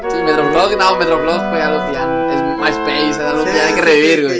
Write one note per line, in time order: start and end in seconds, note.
0.00 0.65 A#3
0.00 1.28 F#4
0.00 0.66 C#5
0.00 0.66 F#5
0.66 1.29 B3
0.66 2.57 B4
0.66 1.30 D#5
1.29 1.61 G3
1.29 1.94 B3
1.29 1.94 E5
1.62 1.91 F#3
1.91 2.55 E3
1.91 3.21 E4
1.91 2.57 G5
2.56 3.19 A3
2.56 3.20 C5
2.56 3.84 F#5
3.19 3.83 B3
3.19 3.84 D#4
3.19 3.52 B4
3.52 3.84 A4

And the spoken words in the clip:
Sí, Metroflog, no, Metroflog fue algo que ya es MySpace, es algo Sí, que ya hay que sí, revivir, sí, que güey.